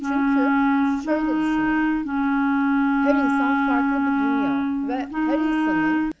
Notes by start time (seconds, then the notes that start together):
0.00 C#4
1.03 D#4
2.04 C#4
5.10 D#4